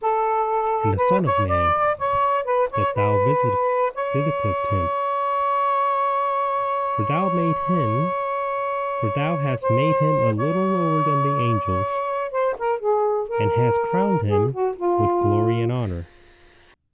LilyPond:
\new Staff \with { instrumentName = "saxophone" } { \time 4/4 \tempo 4 = 122 a'2 b'8 cis''8 d''4 | cis''4 b'8 cis''8 b'2 | cis''1~ | cis''1~ |
cis''2.~ cis''8 c''8~ | c''4 cis''2.~ | cis''4 c''8 ais'8 gis'4 ais'4~ | ais'4 gis'8 fis'8 f'2 | }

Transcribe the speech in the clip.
And the Son of Man that thou visit, visitest him? For thou made him, for thou hast made him a little lower than the angels and hast crowned him with glory and honor.